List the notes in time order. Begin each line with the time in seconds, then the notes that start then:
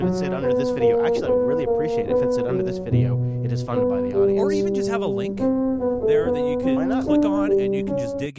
0.00 F#3
0.42 B3
0.79 A#3
1.25 B3
1.65 A#3
2.08 B3
2.48 F#3
2.90 B2
3.73 B3
4.12 G3
5.39 C4
5.79 B3
6.01 A3
6.24 B3
6.62 C4
7.06 D4
7.46 G3
7.87 C#4